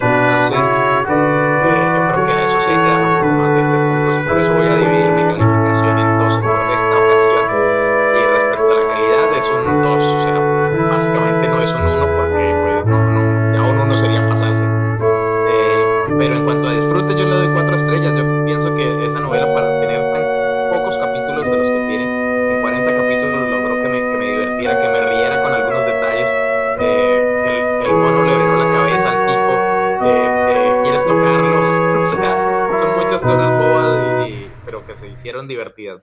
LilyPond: <<
  \new Staff \with { instrumentName = "trumpet" } { \time 4/4 \tempo 4 = 56 b'8 cis''8 d''4 cis''4 b'4~ | b'4 a'4 cis''4 d''4 | cis''4 b'2. | a'2 cis''4 d''4~ |
d''2 fis''2 | dis''2. fis''4 | e''4 dis''4 cis''2 | dis''8 cis''2~ cis''8 b'4 | }
  \new Staff \with { instrumentName = "horn" } { \time 4/4 fis'4 b'4 a'2 | gis'4 e'4 a'4 b'4 | a'2. gis'4 | e'2 a'2~ |
a'2 cis''2 | b'2. cis''4~ | cis''4 b'2 ais'4 | b'2 ais'4 fis'4 | }
  \new Staff \with { instrumentName = "trombone" } { \time 4/4 d'8 e'8 fis'2. | e'8 d'8 cis'4 e'2~ | e'4 fis'4 e'4. d'8 | cis'2 e'4 fis'4~ |
fis'1~ | fis'1~ | fis'2 gis'4 fis'4~ | fis'4 gis'4 fis'8 e'8 dis'4 | }
  \new Staff \with { instrumentName = "tuba" } { \time 4/4 b,8 cis8 d8 e8 fis8 e8 d4 | e4 a,4 a4 gis4 | a4 d4 e4 e,4 | a,2 a4 d4~ |
d2 ais2 | b2. ais4~ | ais4 b4 e4 fis4 | b4 e4 fis4 b,4 | }
>>